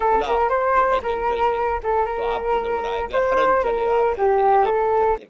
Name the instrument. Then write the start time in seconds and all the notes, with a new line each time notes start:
flute
0.00 A4
0.26 A#4
0.49 C5
1.03 A#4
1.83 A4
2.05 A#4
3.12 C5
3.63 A#4
4.17 G4
4.65 A4